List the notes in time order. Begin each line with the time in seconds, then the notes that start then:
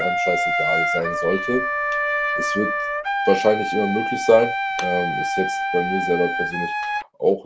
0.00 F5
1.03 D5
3.04 G5
6.52 G#5